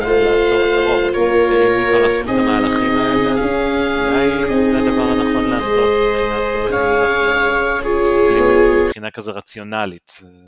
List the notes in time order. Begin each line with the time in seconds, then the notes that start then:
0.00 A3 F4 C5 F5
1.12 A#3 A#4 C#5
2.25 C4 D#4 G#4 D#5
3.35 C#4 F5
3.41 C#4
4.48 C4 D#4 D#5
5.59 G#3 G#4 C5
6.69 C#4 C#5 F5
7.81 F4 G#4 C#5
8.36 B3